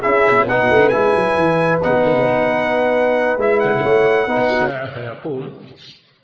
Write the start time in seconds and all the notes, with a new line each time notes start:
0.00 C#4 E4 G#4 E5
0.46 B3 D#4 B4 F#5
0.70 A3
0.89 G#3 E4 G#5
1.15 F#3
1.35 E3
1.82 B3 D#4 F#5
3.37 G#3 E4 E5
3.59 F#5
3.83 A3 C#5
4.26 B3 D#4 B4
4.49 F#4